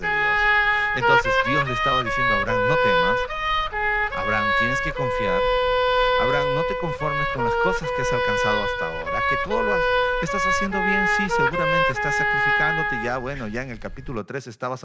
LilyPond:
\new Staff \with { instrumentName = "oboe" } { \time 4/4 \tempo 4 = 146 gis'2~ gis'8 ais'8 c''8 cis''8 | dis''4 cis''4 b'2 | dis''4 gis'4 cis''2 | b'1~ |
b'4 cis''4 ais'4 b'4~ | b'2 cis''4 b'4~ | b'4 cis''4 gis'4. ais'8 | c''4 gis'2. | }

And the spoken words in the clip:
de Dios. Entonces Dios le estaba diciendo a Abraham, no temas, Abraham, tienes que confiar. Abraham, no te conformes con las cosas que has alcanzado hasta ahora, que todo lo estás haciendo bien, sí, seguramente estás sacrificándote, ya bueno, ya en el capítulo 3 estabas